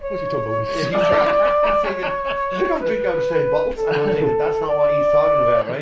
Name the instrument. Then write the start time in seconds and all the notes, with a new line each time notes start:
flute
0.00 C#5
0.91 D5
1.85 C#5
2.80 B4
3.75 A4
4.68 D5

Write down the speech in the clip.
What's your talking about? He's thinking, he's thinking, you don't drink out of the same bottles. And I'm thinking, that's not what he's talking about, right?